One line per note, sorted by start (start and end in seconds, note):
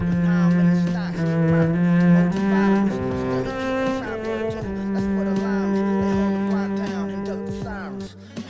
0.00 1.13 F3
1.17 1.73 E3
1.73 2.31 F3
2.31 2.88 G3
2.89 3.45 C3
3.45 4.03 C4
4.05 4.63 A3
4.63 8.07 G3